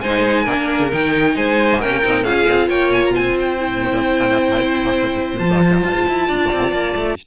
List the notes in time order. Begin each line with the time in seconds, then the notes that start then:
0.00 G#3 D#4 C5 G#5
0.43 A#3 D4 A#4
0.91 D#3 D#4 G5
1.36 G#3 C5 G#5
1.79 A#3 C#4 A#4 G5
2.03 C4 D#4
2.24 C#4 F4 G#4 F5
2.47 C4
2.68 A#3 C#5 G5
2.92 G#5
3.04 A#5
3.13 C4 C5 G#5
3.39 G5
3.58 E4
5.38 F3 F4 A5
5.83 F4
6.08 E4
6.27 D4 D5
6.52 C4
6.72 A#3
6.96 A3